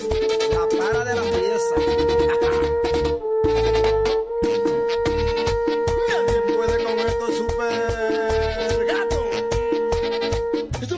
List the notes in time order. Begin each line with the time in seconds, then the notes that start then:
0.00 A4
1.06 A#4
3.20 A4
4.26 A#4
7.99 A4
8.55 A#4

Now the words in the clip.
la para de la pieza. Nadie puede con esto super gato. Esto